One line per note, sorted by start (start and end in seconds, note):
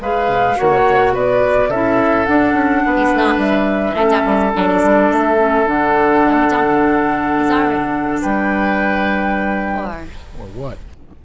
0.00 0.57 G#3
0.00 0.55 G#4
0.00 0.58 B4
0.00 0.57 F5
0.55 1.14 A#3
0.55 1.68 F#4
0.55 1.13 C#5
0.55 1.14 F#5
1.13 1.69 B3
1.13 1.69 B4
1.13 1.70 D5
1.69 2.26 C#4
1.69 2.26 E4
1.69 2.82 A4
1.69 2.25 E5
2.25 3.95 D4
2.25 2.53 D4
2.25 3.38 F#5
2.53 2.81 C#4
2.85 3.13 B3
2.85 3.96 B4
3.13 3.37 A3
3.37 3.94 G3
3.37 4.52 E5
3.94 4.22 A3
3.94 4.52 C#4
3.94 8.21 A4
4.25 4.53 G3
4.52 4.83 F#3
4.52 5.37 D4
4.52 5.12 D5
4.83 5.10 G3
5.10 5.65 A3
5.10 5.67 E5
5.37 5.65 C#4
5.65 8.20 D3
5.65 9.90 D4
5.65 8.21 F#5
8.21 9.94 G3
8.21 9.91 B4
8.21 9.91 G5